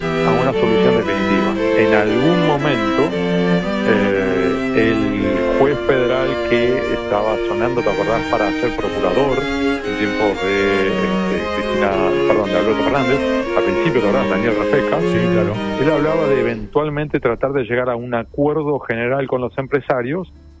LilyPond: <<
  \new Staff \with { instrumentName = "violin" } { \time 4/4 \tempo 4 = 116 e''4 d''4 e''4 c''4 | d''4 e''4 d''2 | e''2 c''4 d''4~ | d''2. g''4~ |
g''4 dis''4 f''4 fis''4 | f''4 dis''2 cis''4 | dis''4 f''8 dis''8 cis''4 dis''16 cis''8. | c''4 cis''4 dis''4 c''4 | }
  \new Staff \with { instrumentName = "violin" } { \time 4/4 g'4 a'4 b'4 a'4 | g'8 f'8 e'4 a'4 g'4~ | g'2 f'2~ | f'2 ais'2~ |
ais'4 gis'2. | cis''2 c''4 gis'4 | c''8 ais'8 c''4 ais'2 | gis'2 ais'4. gis'8 | }
  \new Staff \with { instrumentName = "viola" } { \time 4/4 b4 a4 e'2 | d'4 c'2 b4 | c'2. ais4~ | ais2 f'4 dis'4~ |
dis'2 cis'4 dis'4 | ais'2 gis'8 fis'8 f'4 | dis'8 cis'8 c'4 f'4 dis'4~ | dis'4 f'4 dis'2 | }
  \new Staff \with { instrumentName = "cello" } { \time 4/4 e4 fis4 g4 a4 | b4 c'4 f4 g4 | c2 a4 ais4~ | ais2. dis4 |
dis'4 c'4 cis'4 c'4 | ais8 gis8 fis4 gis4 cis4 | gis4 a4 ais8 gis8 g4 | gis4 f4 g8 dis8 gis4 | }
>>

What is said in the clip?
a una solución definitiva. En algún momento, eh, el juez federal que estaba sonando, ¿te acordás?, para ser procurador en tiempos de este, Cristina, perdón, de Alberto Fernández, a principio, ¿verdad? Daniel Rafeca. Sí, claro. Él hablaba de eventualmente tratar de llegar a un acuerdo general con los empresarios